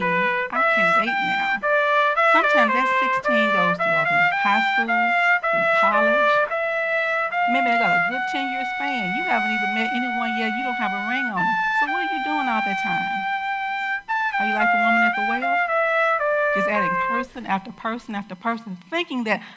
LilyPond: \new Staff \with { instrumentName = "trumpet" } { \time 4/4 \tempo 4 = 111 b'4 e''4 g''4 d''4 | e''8 d''8 c''4 d''4 e''8 f''8 | g''4 f''4 e''4 d''4 | e''4. f''4. fis''4~ |
fis''1~ | fis''4 a''4 g''2~ | g''2 a''8 g''8 f''4 | g''8 f''8 e''4 d''4 c''4 | }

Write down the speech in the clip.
I can date now. Sometimes that 16 goes through all through high school, through college. Maybe I got a good 10 year span. You haven't even met anyone yet. You don't have a ring on it. So, what are you doing all that time? Are you like the woman at the well? Just adding person after person after person, thinking that